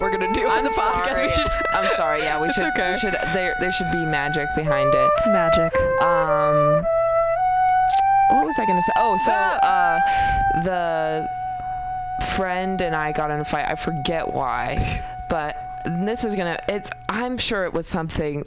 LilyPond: \new Staff \with { instrumentName = "flute" } { \time 4/4 \tempo 4 = 110 a'2 e''2 | fis''1~ | fis''8 d''4 e''4 c''4 d''8~ | d''8 e''4 fis''4 g''4 a''8~ |
a''4. g''2 fis''8~ | fis''1~ | fis''1~ | fis''1 | }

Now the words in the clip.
we're gonna do on I'm the podcast. sorry. We should. I'm sorry. Yeah, we should. okay. We should. There, there should be magic behind it. Magic. um what was i gonna say oh so uh the friend and i got in a fight i forget why but this is gonna it's i'm sure it was something